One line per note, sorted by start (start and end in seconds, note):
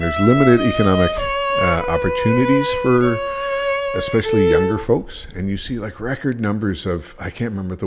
0.00 0.56 E5
0.56 1.17 D#5
1.17 1.78 C#5
1.78 2.99 B4
3.01 4.22 C#5
4.23 4.84 A4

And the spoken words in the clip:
There's limited economic uh, opportunities for especially younger folks, and you see like record numbers of I can't remember what the